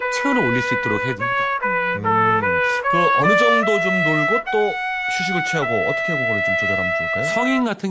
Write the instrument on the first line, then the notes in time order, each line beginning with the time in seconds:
trumpet
0.00 B4
1.19 C#5
1.61 B4
2.03 A4
2.41 B4
2.83 C#5
3.23 D5
3.62 E5
4.46 F#5
5.61 E5